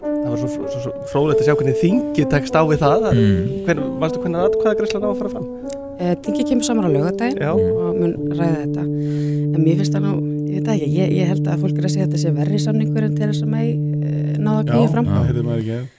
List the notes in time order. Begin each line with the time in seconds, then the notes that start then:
0.01 D4
0.61 C#4
1.28 A3
1.88 D4
2.19 C4
2.49 B3
2.82 A3
3.12 G3
3.76 C4
4.05 B3
4.39 A3
5.00 B3
5.62 C#4
6.25 D4
6.86 G3
7.51 A3
8.16 D3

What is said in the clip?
það var svo, svo, svo fróðlegt að sjá hvernig þingi tekst á við það mm. hvern, varstu hvernig aðkvæða greiðslan á að fara fram? Eh, Þingið kemur saman á lögadaginn Já. og mun ræða þetta. En mér finnst það nú, ég veit það ekki ég, ég held að fólk er að segja að þetta sé verri samningur en Theresa May uh, náða að já, knýja fram. það heyrði maður ekki